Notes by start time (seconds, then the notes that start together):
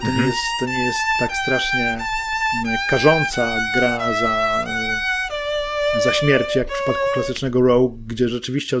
0.00 A#5
0.67 A5
1.29 G5
1.99 A5
2.64 G5
3.32 F#5
3.98 E5
4.65 F#5
5.30 D5
6.68 C#5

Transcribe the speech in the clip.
to, mhm. nie jest, to nie jest tak strasznie karząca gra za za śmierć, jak w przypadku klasycznego Rogue, gdzie rzeczywiście